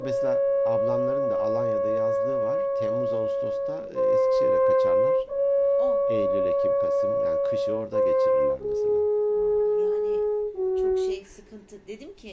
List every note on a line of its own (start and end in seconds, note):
0.00 3.94 C#5
3.94 5.26 C5
5.27 7.91 C#5
7.92 8.57 C5
8.60 10.54 G#4
10.54 11.20 F#4